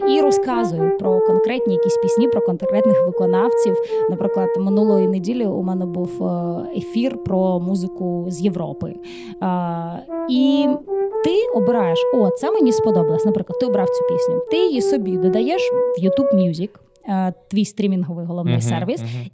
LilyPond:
\new Staff \with { instrumentName = "horn" } { \time 4/4 \tempo 4 = 116 g'4 f'8 g'8 a'4 ais'4~ | ais'4 c''4 ais'4. a'8 | ais'4 a'4 f'2~ | f'1~ |
f'2.~ f'8 e'8 | d'4 g'8 a'8 b'2 | a'2 b'2 | a'8 g'8 fis'4 b'4 cis''4 | }